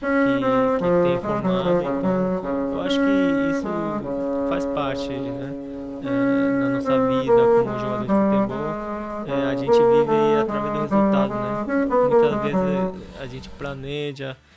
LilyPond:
\new Staff \with { instrumentName = "bassoon" } { \time 4/4 \tempo 4 = 149 cis'4 c'4 f4 gis8 fis8 | f8 cis8 fis4 cis4 cis'4~ | cis'4 gis4 cis2~ | cis2. cis'4~ |
cis'4 c'4 ais4 gis4 | g4 gis2 cis4 | ais4 a4 gis4 g4 | gis4 cis'8 b8 ais8 gis8 fis4 | }